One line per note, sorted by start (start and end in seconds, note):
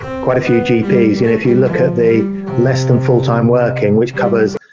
0.02 0.43 C4
0.44 0.82 B3
0.82 1.23 G3
1.23 1.44 A3
1.46 1.66 G3
1.68 2.07 F3
2.07 2.48 G3
2.48 4.14 C3
4.14 4.55 G3